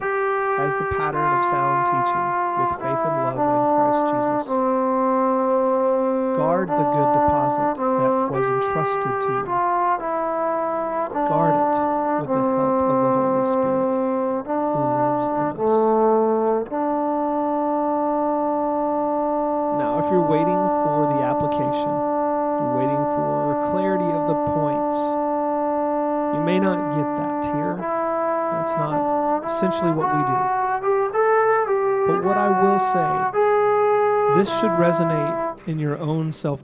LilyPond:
\new Staff \with { instrumentName = "trombone" } { \time 4/4 \tempo 4 = 54 g'4 f'4. e'8 d'4 | c'2 d'4 c'8 g'8~ | g'8 f'8 e'4 d'4 c'4~ | c'4 d'4 a4 d'4~ |
d'1~ | d'1~ | d'4 e'4 d'8 e'8 fis'8. g'16 | a'8 g'8 fis'4 gis'4 e'4 | }